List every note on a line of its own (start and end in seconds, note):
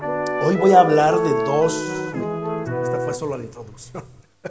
0.00 0.51 B3
0.00 0.53 D4
0.00 0.53 F#4
0.00 0.54 D5
0.51 1.05 G#3
0.51 1.06 B3
0.51 1.62 E4
0.51 0.76 E5
0.76 1.02 D5
1.06 1.59 A3
1.06 1.85 A3
1.06 1.61 C#5
1.60 2.12 D#3
1.60 2.12 F#4
1.60 2.13 B4
1.85 2.11 F#3
2.12 2.65 E3
2.12 2.40 G#3
2.12 3.18 E4
2.12 2.65 G#4
2.40 2.67 A3
2.65 3.18 B2
2.65 3.21 B3
2.65 3.18 F#4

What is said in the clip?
Hoy voy a hablar de dos, esta fue solo la introducción,